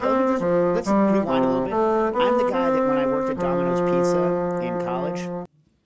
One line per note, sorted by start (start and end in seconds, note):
0.00 0.39 C4
0.39 0.81 F3
0.85 1.25 G3
1.25 1.67 C3
1.70 2.12 A3
2.12 2.51 B3
2.51 3.35 C4
3.36 5.45 F3